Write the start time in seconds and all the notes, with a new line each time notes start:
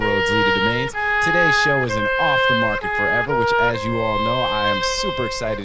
0.00 A#4
0.93 G#4
1.88 C5
2.81 G#4
3.28 A#4
3.72 C5